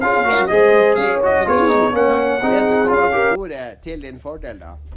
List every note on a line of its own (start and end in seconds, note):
0.00 0.50 C#4
0.00 0.24 F4
0.00 0.24 G#4
0.00 0.46 F5
0.24 0.48 F#4
0.24 0.48 A#4
0.46 0.97 G#3
0.46 1.21 G#4
0.46 0.98 C5
0.46 0.94 D#5
0.95 1.45 C#4
0.95 1.44 C#5
0.95 1.19 F5
1.23 1.46 F#4
1.23 1.48 D#5
1.44 1.92 B3
1.44 1.68 F4
1.44 1.92 G#4
1.44 1.95 C#5
1.68 1.91 D#4
1.91 2.40 A#3
1.91 2.39 C#4
1.91 2.42 C#5
1.91 2.91 F#5
2.42 2.89 C4
2.42 2.87 D#4
2.42 3.14 G#4
2.87 3.35 C#4
2.87 3.11 F4
2.87 3.35 F5
3.12 3.35 G4
3.12 3.35 A#4